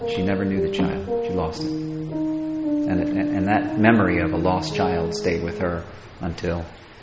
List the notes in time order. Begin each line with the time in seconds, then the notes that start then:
0.00 A#3
0.53 G3
1.06 A#3
1.55 D#3
2.10 D#4
2.63 D4
3.66 D#4
4.17 D#3
4.70 G#3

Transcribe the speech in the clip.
She never knew the child. She lost it. And, it, and that memory of a lost child stayed with her until